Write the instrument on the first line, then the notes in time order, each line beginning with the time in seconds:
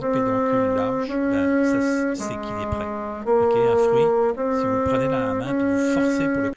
bassoon
0.00 C4
1.07 C#4
2.19 G#3
3.25 A#3
4.35 C4
5.43 C#4